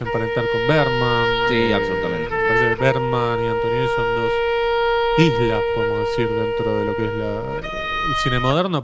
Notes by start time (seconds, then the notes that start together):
0.05 A#4
2.30 A4
2.77 A#4
7.62 D#5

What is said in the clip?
emparentar con Berman. Sí, absolutamente, Me parece que Berman y Antonioni son dos islas, podemos decir, dentro de lo que es la, el cine moderno,